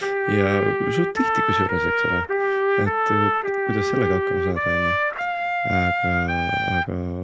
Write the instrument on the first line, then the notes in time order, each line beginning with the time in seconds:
trumpet
0.01 G4
1.15 A4
1.69 A#4
2.29 G4
2.86 A4
3.43 G4
4.55 D5
5.17 F5
6.28 G5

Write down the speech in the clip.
ja suht tihti kusjuures, eks ole et kuidas sellega hakkama saada, on ju aga, aga